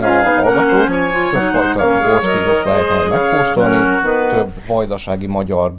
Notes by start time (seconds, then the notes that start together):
0.00 C#4 F4 G#4 F5
0.22 B3 D#4
0.42 A#3 C#4 A#4 F#5
0.68 C5
0.86 F3 C#5 G#5
1.11 F4
1.33 F#3 D#4 F#5
1.52 G#3 C5
1.77 A#3 C#4 C#5 F5
2.00 G#3 G#4
2.21 F#3 A#4 D#5
2.44 D#3
2.65 G#3 G#4 C5
3.11 C#3 C#5 F5
3.55 F#3 C#4 F#4 A#4
4.01 D#3 B3 B4